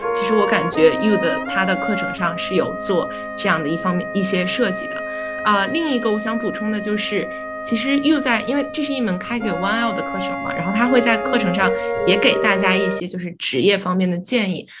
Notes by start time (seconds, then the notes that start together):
0.00 A#3 F4 A#4 C#5
0.73 C4 D#4 G#4 D#5
1.45 C#4 F5
2.17 G#3 C4 D#5
9.39 C#4 F5
10.84 G#4 C#5
11.23 C4
11.60 A#3 A#4
11.96 G#3
12.30 G3 D#5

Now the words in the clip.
其实我感觉 U 的他的课程上是有做这样的一方面一些设计的。啊，另一个我想补充的就是，其实 You 在因为这是一门开给 One L 的课程嘛，然后他会在课程上也给大家一些就是职业方面的建议。